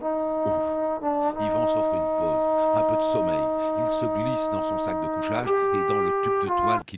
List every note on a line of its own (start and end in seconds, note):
0.00 1.01 D#4
1.01 1.34 D4
1.34 5.43 D#4
5.45 6.47 G4
6.47 6.82 F4